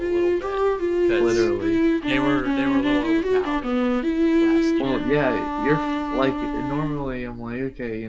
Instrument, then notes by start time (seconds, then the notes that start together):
viola
0.00 F4
0.42 G4
0.79 F4
1.61 E4
2.03 D4
2.44 C#4
2.82 D4
3.03 E4
3.23 F#4
3.44 D4
3.62 B3
4.02 E4
4.84 D4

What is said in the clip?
a little bit because Literally. they were they were a little overpowered last year. Well, yeah, you're like normally I'm like, okay, you